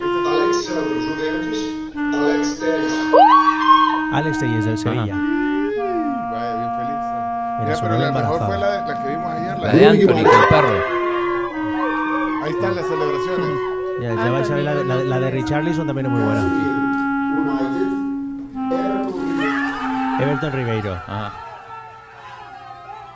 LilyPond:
\new Staff \with { instrumentName = "clarinet" } { \time 4/4 \tempo 4 = 94 f'4 dis'2 d'4 | dis'1 | d'4 ais2.~ | ais1 |
g'4 f'4 dis'4. f'8 | fis'2 f'4 fis'4 | dis'4 cis'2.~ | cis'4 c'4 cis'4 c'4 | }